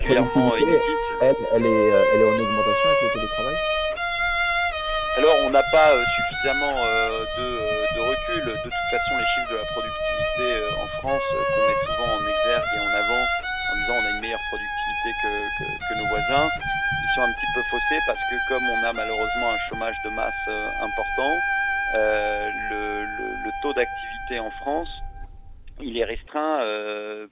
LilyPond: \new Staff \with { instrumentName = "violin" } { \time 4/4 \tempo 4 = 76 ais'2 c''4 cis''4 | dis''4 f''4 dis''4 f''4 | fis''8 f''8 dis''2 f''4 | dis''2 cis''4 dis''4 |
f''4 fis''4 gis''2 | f''4 g''4 gis''4 g''4 | f''4 g''2.~ | g''1 | }